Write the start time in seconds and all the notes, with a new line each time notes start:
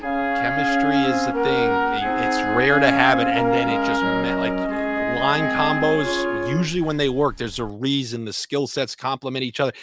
0.00 C#3 C#4 G#4 F5
0.65 C#4
1.01 C4
1.32 A#3 A#4 F#5
2.00 C4 D#4 G#4
2.67 C#4 F5
3.01 C4
3.32 A#3 A#4
3.64 G#3
4.01 F#3 D#5
4.67 G#3 G#4
5.32 C4
5.83 C#5
6.01 C#3 F4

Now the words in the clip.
chemistry is a thing. It's rare to have it, and then it just met like line combos. Usually, when they work, there's a reason the skill sets complement each other.